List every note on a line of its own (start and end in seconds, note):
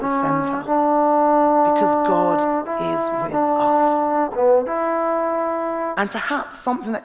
0.00 0.65 C#4
0.65 2.65 D4
2.65 3.31 E4
3.31 4.31 D4
4.34 4.65 B3
4.65 5.99 E4